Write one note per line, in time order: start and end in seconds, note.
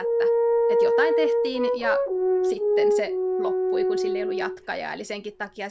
0.00 1.53 A#4
1.53 1.79 B4
1.81 2.07 C#5
2.07 2.57 F#4
2.57 3.04 G#4
3.04 4.58 F#4